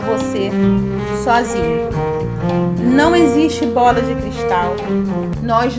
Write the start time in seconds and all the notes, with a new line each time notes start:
0.00 C4
0.49 G3
0.97 G#3
1.45 A#3
1.94 D#3
2.41 F3
2.89 A#3
3.87 C4
4.35 A#3
4.60 G#3
4.85 G3
5.09 F3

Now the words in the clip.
você sozinho. Não existe bola de cristal. Nós